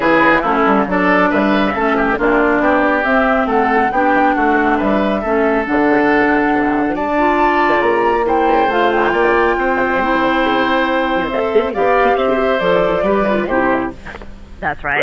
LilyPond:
<<
  \new Staff \with { instrumentName = "flute" } { \time 4/4 \tempo 4 = 138 b'4 a'4 d''4 e''4~ | e''4 d''2 e''4 | fis''4 g''4 fis''4 e''4~ | e''4 fis''2. |
a''2 ais''4 g''4 | f''8 g''2.~ g''8~ | g''2 e''4 f''4 | e''4 d''2 c''4 | }
  \new Staff \with { instrumentName = "oboe" } { \time 4/4 gis'4 e'4 a'4 b'4 | a'8 g'8 f'4 g'2 | a'4 g'4 fis'4 b'4 | a'1 |
d''2. c''4~ | c''4 d''4 c''2~ | c''2. d''4 | c''2 b'4 g'4 | }
  \new Staff \with { instrumentName = "clarinet" } { \time 4/4 e'4 cis'4 d'2 | cis'4 d'2 c'4~ | c'4 d'2. | cis'4 d'2.~ |
d'8 f'2~ f'8 e'4 | f'2. e'4~ | e'2 a'4 g'4~ | g'4 a'4 g'8 f'8 e'4 | }
  \new Staff \with { instrumentName = "bassoon" } { \time 4/4 e4 a8 g8 fis4 g4 | a4 ais4 b4 c'4 | a4 b4 a4 g4 | a4 d2. |
d'2 ais2 | a4 ais4 c'2~ | c'2. b4 | c'4 f4 g4 c4 | }
>>